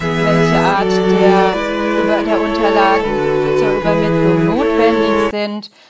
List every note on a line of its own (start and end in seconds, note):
0.00 0.74 E3
0.00 0.77 B3
0.00 0.76 G#4
0.00 0.74 E5
0.74 1.51 F#3
0.74 1.53 F#4
0.74 1.52 A4
0.74 2.26 D5
1.52 2.28 G#3
1.52 3.05 E4
1.52 2.24 B4
2.24 3.04 A3
2.24 3.76 A4
2.24 3.03 C#5
3.03 3.80 D3
3.03 3.81 F#4
3.03 4.54 B4
3.81 4.56 E3
3.81 5.31 E4
3.81 4.57 G#4
4.56 4.93 A3
4.56 5.31 A4
4.56 5.31 C#5
4.93 5.31 G#3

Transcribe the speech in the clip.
welche Art der über der Unterlagen zur Übermittlung notwendig sind,